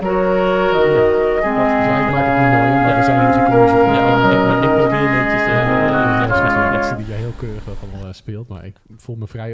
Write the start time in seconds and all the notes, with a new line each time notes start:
0.00 F#3 F#4 A#4 C#5
0.72 D#3 D#5
1.41 G#3 C4 G#4
2.10 C#3 C#4 F5
2.82 C#4
3.16 C4
3.50 A#3 A#4
3.85 G#3
4.18 F#3 D#5
4.58 D#3
4.90 G#3 G#4
5.60 G#2 C4
5.92 F#4
6.27 C#3 F4 C#5
6.33 G#3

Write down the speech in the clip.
Ja, plat gezegd. Ja, ik wel, maak het niet mooier, maar Ja. we zijn hier geen commercial voor Ja, jou ik, aan het opnemen. ik dus- probeer netjes te ja, nee, dat is heel goed voor jou. Ik zie dat jij heel keurig dat allemaal eh, speelt, maar ik voel me vrij